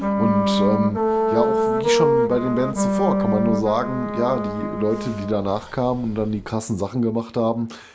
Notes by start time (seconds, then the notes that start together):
0.00 G3
0.94 A3
1.83 A#3
2.28 G#3
2.74 G3
3.62 G#3